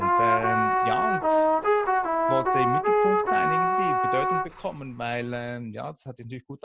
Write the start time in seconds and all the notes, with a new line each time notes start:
0.00 F4
0.42 F#4
1.22 D#4
1.64 G#4
1.86 F#4
2.04 E4
2.45 F#4
2.84 G#4
3.26 F#4